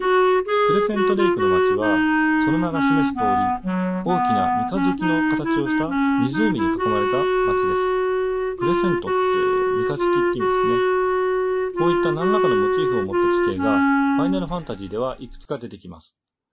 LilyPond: \new Staff \with { instrumentName = "clarinet" } { \time 4/4 \tempo 4 = 133 fis'4 gis'4 fis'8 f'8 fis'4 | dis'2 cis'4 b4 | fis4 b4. cis'8 dis'4 | e'8 dis'8 cis'4 dis'8 e'8 fis'4~ |
fis'2. f'4 | fis'2 f'4 fis'4~ | fis'2 f'4 fis'4~ | fis'4 f'4 cis'2 | }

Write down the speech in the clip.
クレセントレイクの街は、その名が示す通り、大きな三日月の形をした湖に囲まれた街です。クレセントって三日月って意味ですね。こういった何らかのモチーフを持った地形が、ファイナルファンタジーではいくつか出てきます。